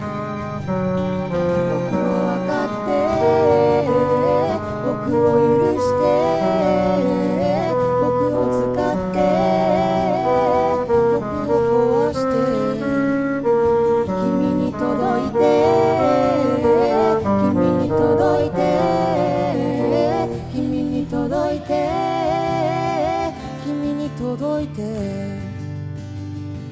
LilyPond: \new Staff \with { instrumentName = "bassoon" } { \time 4/4 \tempo 4 = 94 gis4 fis4 f4 fis4 | gis4 ais4 b4 gis4 | ais4 b4 fis2 | b4 b,4 fis2 |
b4 ais8 gis8 ais4 c'4 | cis'4 ais4 fis4 gis4 | ais4 c'4 ais8 a8 g8 f8 | dis4 f2 ais,4 | }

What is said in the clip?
届いて。